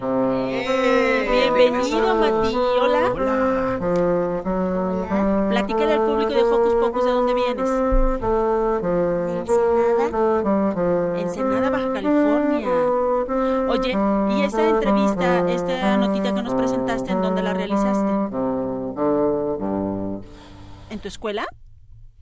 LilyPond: \new Staff \with { instrumentName = "bassoon" } { \time 4/4 \tempo 4 = 95 c4 c'4 b4 a4 | b4 c'4 f4 fis4 | g4 a4 ais4 b4 | c'4 a4 f4 ais4 |
a8 g8 f4 c'4 d'4 | b4 c'4 g4 a8 g8 | f4 g4 c4 fis4 | g4 c4 d4 g,4 | }